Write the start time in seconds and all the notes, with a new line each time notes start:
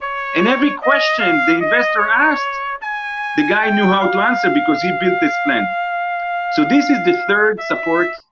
0.00 C#5
0.81 D#5
1.19 F5
1.60 D#5
1.98 C#5
2.81 G#5
3.61 G5
4.00 F5
7.57 E5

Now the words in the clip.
And every question the investor asked, the guy knew how to answer because he built this plan. So this is the third support